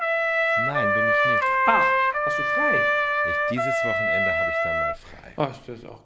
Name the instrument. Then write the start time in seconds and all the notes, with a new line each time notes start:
trumpet
0.00 E5
0.74 D5
1.41 C5
2.13 D5
3.56 E5